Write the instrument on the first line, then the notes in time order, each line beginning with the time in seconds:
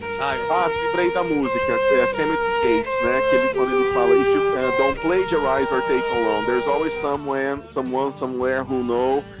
violin
0.00 A#4
1.43 C5
2.13 A#4
2.84 C5
3.53 G4
4.60 C5
4.95 A#4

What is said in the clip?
Ah, Ah, lembrei da música, é Sammy Gates, né? Que ele, quando ele fala, if you uh, don't plagiarize or take on loan, there's always someone, someone somewhere who know.